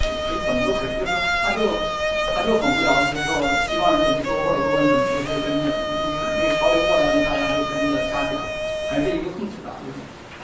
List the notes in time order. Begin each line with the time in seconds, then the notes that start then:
0.00 D#5
1.05 F5
1.56 D#5
2.61 F5
3.15 F#5
3.42 F5
3.67 D#5
4.24 C#5
5.25 D#5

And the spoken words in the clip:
可以怎么都可以，就是说，他就他就很无聊的接受西方人怎么说或者俄国人怎么说，就跟着。那个那个潮流过来了，大家就跟着瞎讲，还是一个更复杂的问题。